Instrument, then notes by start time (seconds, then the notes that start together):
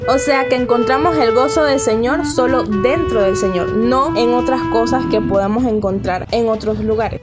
clarinet
0.00 B4
0.66 A4
2.05 D4
2.32 E4
2.68 F#4
4.01 E4